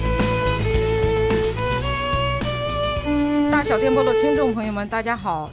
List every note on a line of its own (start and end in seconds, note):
0.00 0.61 B4
0.63 1.54 A4
1.55 1.81 B4
1.81 2.42 C#5
2.43 3.04 D5
3.04 3.64 D4
3.64 4.54 A4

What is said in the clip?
大小电波的听众朋友们，大家好！